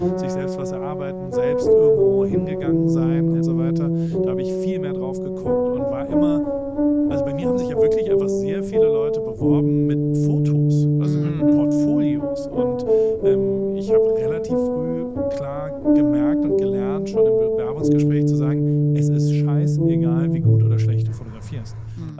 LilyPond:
\new Staff \with { instrumentName = "tuba" } { \time 4/4 \tempo 4 = 91 fis2 b8 a8 g8 fis8 | e2~ e16 fis4.~ fis16~ | fis16 b8 cis'8 d'8 cis'8 d'8 cis'8 b8 a16~ | a16 g4 a4 d4.~ d16~ |
d4~ d16 d'4~ d'16 cis'8 b8 a8 | g4 a4 b4 cis'4 | d'4 g4 a4 d4~ | d2 e4 a,4 | }